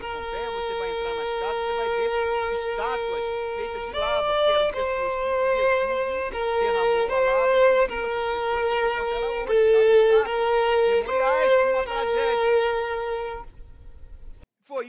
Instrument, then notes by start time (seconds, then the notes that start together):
violin
0.00 A#4
3.93 D5
4.73 C5
6.32 A#4
7.09 C5
7.88 A#4
9.47 A4
10.25 A#4
11.07 C5
11.86 A#4